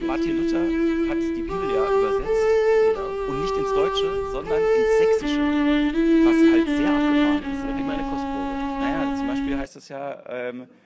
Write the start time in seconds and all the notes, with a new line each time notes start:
0.01 E4
1.48 G4
2.25 A4
2.95 G4
4.45 A4
5.21 D4
5.93 E4
6.66 D4
7.43 C#4